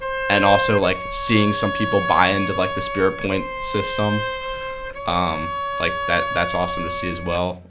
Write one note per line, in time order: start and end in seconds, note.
0.00 0.81 C5
0.81 3.28 C#5
3.28 4.93 C5
4.94 7.39 C#5